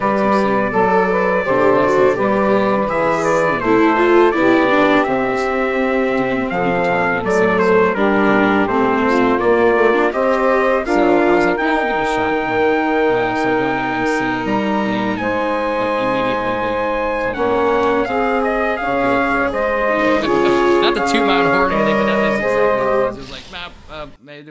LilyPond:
<<
  \new Staff \with { instrumentName = "trumpet" } { \time 4/4 \tempo 4 = 83 d''1 | e''8 d''8 c''4 d''4 e''4~ | e''4 f''4 d''8 c''8 ais'4 | c''4 d''4 dis''4 f''4 |
g''1 | ais''4 gis''2. | fis''4 f''8 dis''8 f''4 dis''4 | cis''4 f''4 dis''2 | }
  \new Staff \with { instrumentName = "saxophone" } { \time 4/4 b'4 a'8 b'8 c''4 b'4~ | b'4 a'4 g'2~ | g'4 a'2 g'4~ | g'8 f'4. c''4 ais'4~ |
ais'1~ | ais'4 c''2. | cis''4 gis'4 cis''4 c''4 | gis'4 cis''2 c''4 | }
  \new Staff \with { instrumentName = "viola" } { \time 4/4 g'4 a'4 g'8 fis'8 g'4 | gis'4 e'8 f'8 e'8 d'8 c'4~ | c'2 a4 d'4 | c'4 ais8 a16 d'16 g'4 f'4 |
dis'1~ | dis'1 | cis'4 gis'2~ gis'8 dis'8 | f'4 gis'4 ais'4 gis'8 g'8 | }
  \new Staff \with { instrumentName = "bassoon" } { \time 4/4 g4 fis4 d4 g4 | e4 a4 b4 c'4~ | c'4 f4 fis4 g4 | a4 ais4 c'4 d'4 |
dis'4 dis2. | g4 gis2. | ais4 c'4 cis'4 gis4 | cis4 cis'4 g4 gis4 | }
>>